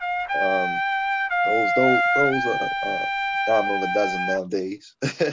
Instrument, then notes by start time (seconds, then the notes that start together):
trumpet
0.00 F5
0.28 G5
1.29 F5
2.31 G5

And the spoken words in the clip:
um, those those those are uh, dime of a dozen nowadays,